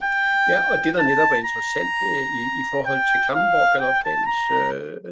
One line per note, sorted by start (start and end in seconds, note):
0.00 0.95 G5
0.97 1.42 A5
1.42 2.84 A#5
2.84 3.31 G5
3.33 3.78 F5
3.78 4.02 G5
4.04 4.24 A5
4.24 4.72 A#5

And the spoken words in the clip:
Ja, og det der netop er interessant øh, i, i forhold til Klammenborg Galopbanens øh,